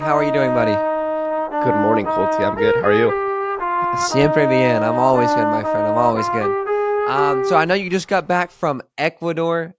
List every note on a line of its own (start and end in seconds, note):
0.00 1.51 D#4
1.51 2.02 D4
2.05 2.56 D#4
2.56 2.82 A#4
2.83 3.07 G#4
3.07 3.59 G4
3.59 4.10 F4
4.10 5.13 D#4
5.15 5.62 D4
5.62 6.14 D#4
6.16 6.41 F4
6.41 6.66 G4
6.66 7.14 G#4
7.14 7.65 G4